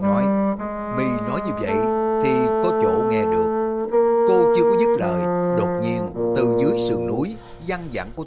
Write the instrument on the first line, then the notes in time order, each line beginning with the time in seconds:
bassoon
0.00 G3
0.58 G#3
1.66 A3
3.90 A#3
4.98 F3
6.14 A#2